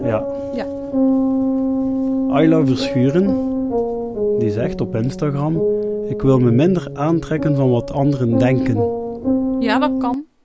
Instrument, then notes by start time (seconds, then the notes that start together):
tuba
0.00 C#4
0.91 C4
2.78 C#4
3.25 C4
3.70 A#3
4.14 G#3
4.60 F#3
5.54 G#3
6.45 C#3
7.37 C#4
8.32 C4
8.75 A#3
9.24 C4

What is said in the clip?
Ja. Ja. Ayla Verschuren, die zegt op Instagram... Ik wil me minder aantrekken van wat anderen denken. Ja, dat kan.